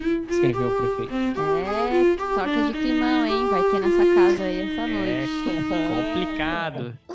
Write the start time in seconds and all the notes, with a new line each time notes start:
0.00 E4
0.29 F4
0.53 G4
1.09 C4
1.35 G4
1.66 G#4
1.90 F4
2.18 G4
2.44 D4
2.73 D#4
3.28 G4
3.82 F4
4.37 D#4